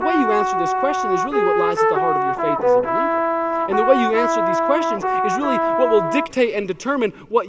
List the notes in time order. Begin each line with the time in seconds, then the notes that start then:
0.00 F#4
1.31 G#4
1.76 A4
1.94 F#4
2.37 E4
2.61 B3
2.83 E4
3.72 F#4
4.13 E4
5.01 F#4
5.42 E4